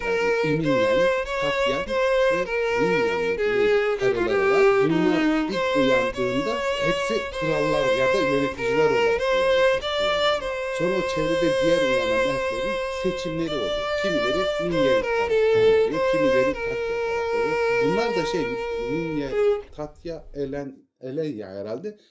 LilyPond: \new Staff \with { instrumentName = "violin" } { \time 4/4 \tempo 4 = 98 ais'4 c''4 cis''4 c''4 | ais'4. gis'4 g'16 f'16 g'4 | dis'4 c''4 cis''2 | c''2 ais'4 c''4 |
d''4 c''2.~ | c''2 d''2 | c''8 ais'8 a'4 c''4 ais'4~ | ais'2.~ ais'8 gis'8 | }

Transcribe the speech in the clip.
Yani İminyen, Tatyan ve Minyan mıydı neydi? Karıları var. Bunlar ilk uyandığında hepsi krallar ya da yöneticiler olarak uyanıyor. ilk uyananlar. Sonra o çevrede diğer uyanan elflerin seçimleri oluyor. Kimileri Minye taraftarı oluyor. Kimileri Tatya taraftarı oluyor. Bunlar da şey Minye, Tatya, Elen, Elenya herhalde.